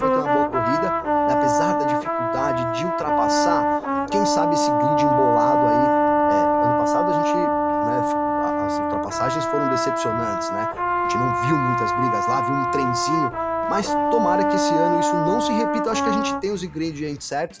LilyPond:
\new Staff \with { instrumentName = "trombone" } { \time 4/4 \tempo 4 = 117 c'8 d'8 e'4 d'2 | e'2 d'4. cis'8 | d'1~ | d'1~ |
d'4.~ d'16 e'2~ e'16~ | e'4 f'2.~ | f'2 e'4 d'4~ | d'2. cis'4 | }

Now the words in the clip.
vai ter uma boa corrida, né? apesar da dificuldade de ultrapassar. Quem sabe esse grid embolado aí. É, ano passado a gente, né, as ultrapassagens foram decepcionantes, né? Gente não viu muitas brigas lá, viu um trenzinho, mas tomara que esse ano isso não se repita. Eu acho que a gente tem os ingredientes certos